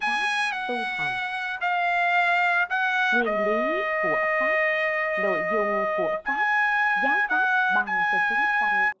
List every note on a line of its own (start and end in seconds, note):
0.00 0.52 G#5
0.52 1.60 F#5
1.60 2.69 F5
2.69 3.23 F#5
3.25 6.22 D#5
6.24 7.28 G#5
7.28 7.82 F#5
7.86 8.92 G#5